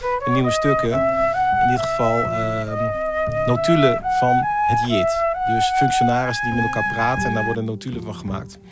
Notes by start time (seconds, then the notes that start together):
0.01 B4
0.19 C#5
0.43 D#5
0.90 E5
1.33 F#5
1.77 E5
2.66 D#5
3.55 E5
4.02 F#5
4.42 G#5
4.89 E5
5.34 F#5
6.21 G#5